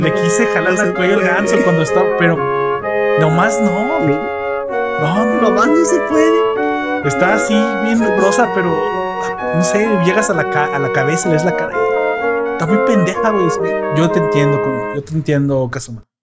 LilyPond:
<<
  \new Staff \with { instrumentName = "trumpet" } { \time 4/4 \tempo 4 = 128 dis''2 f''8 dis''4.~ | dis''4 cis''4 dis''4 f''4~ | f''2 fis''4 d''4 | e''8 d''8 cis''4 fis''4 f''4 |
fis''4 gis''4 ais''2 | gis''2 fis''2~ | fis''4 f''4. fis''8 f''8 dis''8 | cis''4 dis''8 cis''8 c''2 | }
  \new Staff \with { instrumentName = "horn" } { \time 4/4 c''2 cis''2 | c''4 gis'4 c''4 cis''4~ | cis''2. b'4~ | b'4 a'4. b'8 cis''4~ |
cis''4 b'4 ais'8 b'8 cis''8 ais'8 | dis''4 cis''8 b'8 ais'2 | dis''8 cis''8 c''4 ais'4 c''4 | ais'2 gis'2 | }
  \new Staff \with { instrumentName = "trombone" } { \time 4/4 gis'2. ais'4 | gis'8 fis'8 f'4 gis'2~ | gis'2 fis'2 | e'2 fis'4 gis'4 |
cis'4 dis'8 f'8 fis'2~ | fis'4 f'4 fis'2 | dis'4 f'8 dis'8 cis'4 c'4 | f'4 dis'2. | }
  \new Staff \with { instrumentName = "tuba" } { \time 4/4 gis2 cis'4 fis4 | gis4 cis4 gis4 cis'4~ | cis'2 ais4 b8 a8 | gis4 a4 d'4 cis'8 b8 |
ais4 gis4 fis8 gis8 fis4 | b4 cis'4 fis2 | b8 ais8 a4 ais4 a4 | ais8 gis8 g4 gis2 | }
>>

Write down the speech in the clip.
Le quise jalar la cuello al ganso cuando estaba, pero nomás no. No, no, no. Nomás no, se puede. Está así bien brosa, pero no sé, llegas a la, a la cabeza, le ves la cara y está muy pendeja, güey. Yo te entiendo, yo te entiendo, Kazuma.